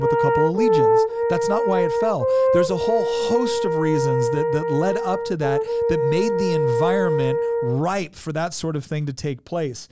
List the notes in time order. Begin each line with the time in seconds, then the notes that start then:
0.00 A#4
0.54 A4
1.08 A#4
2.18 C5
2.68 A#4
5.40 A4
5.65 A#4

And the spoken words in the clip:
with a couple of legions. That's not why it fell. There's a whole host of reasons that, that led up to that that made the environment ripe for that sort of thing to take place.